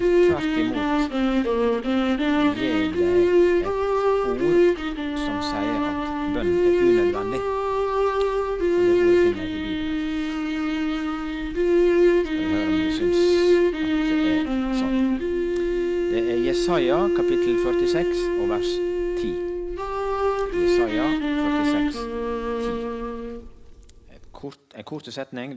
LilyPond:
\new Staff \with { instrumentName = "viola" } { \time 4/4 \tempo 4 = 82 f'8 dis'8 d'8 c'8 ais8 c'8 d'8 dis'8 | f'4 g'4 f'8 dis'16 d'4~ d'16~ | d'8. f'4 g'2 f'16~ | f'8. dis'2. f'16~ |
f'8. dis'4 f'4 dis'4 c'16~ | c'8. f'2.~ f'16~ | f'2. g'4 | f'8 dis'8 d'4 ais2 | }